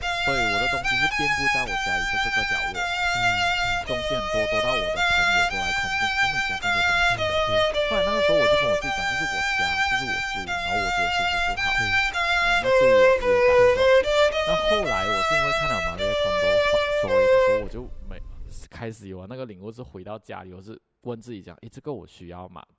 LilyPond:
\new Staff \with { instrumentName = "violin" } { \time 4/4 \tempo 4 = 109 f''4. g''8 gis''4 g''4~ | g''4 f''2 dis''4~ | dis''4 f''4 g''2 | f''4 dis''4 d''2 |
g''2. f''4~ | f''4 g''4 f''4 c''4 | b'4 c''8 d''8 dis''4 e''4~ | e''4 d''2 c''4 | }